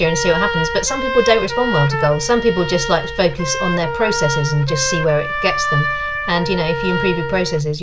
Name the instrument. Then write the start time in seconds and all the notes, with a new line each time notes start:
oboe
0.02 A#4
0.86 C5
1.48 A#4
1.90 A4
2.10 A#4
3.37 C5
3.82 A#4
4.67 C5
5.07 D5
6.34 A#4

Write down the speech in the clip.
year and see what happens. But some people don't respond well to goals. Some people just like to focus on their processes and just see where it gets them. And you know, if you improve your processes,